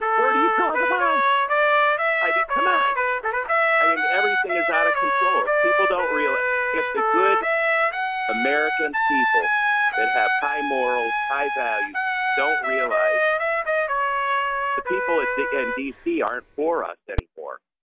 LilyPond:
\new Staff \with { instrumentName = "trumpet" } { \time 4/4 \tempo 4 = 121 a'4. b'8 cis''4 d''4 | e''4 cis''4 b'8 a'16 b'16 e''4 | fis''4 e''8 d''8 cis''4 d''4 | b'2 a'4 e''4 |
fis''2 a''4 gis''4 | fis''4 gis''2. | fis''4. e''8 dis''4 e''8 dis''8 | cis''2 b'2 | }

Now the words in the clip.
where do you draw the line? I mean, come on. I mean, everything is out of control. If people don't realize, if the good American people that have high morals, high values, don't realize The people at D- in D.C. aren't for us anymore.